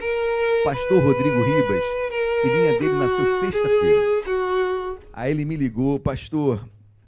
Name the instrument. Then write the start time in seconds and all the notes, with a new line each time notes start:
violin
0.00 A#4
0.73 B4
2.10 A#4
2.81 F#4
3.52 G#4
4.26 F#4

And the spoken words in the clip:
pastor Rodrigo Ribas, filhinha dele nasceu sexta-feira. Aí ele me ligou, pastor,